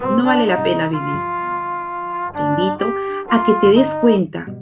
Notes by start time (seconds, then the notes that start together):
0.00 C4
0.23 D4
0.47 D#4
0.93 F4
2.34 D4
2.78 G4
3.29 F4
3.75 D#4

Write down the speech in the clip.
no vale la pena vivir. Te invito a que te des cuenta